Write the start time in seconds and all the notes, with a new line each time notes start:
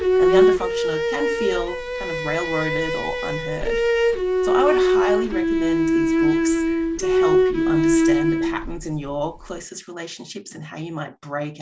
0.00 F#4
0.59 A#4
1.67 B4
3.65 A#4
4.15 F#4
5.31 E4
7.00 F#4
7.53 E4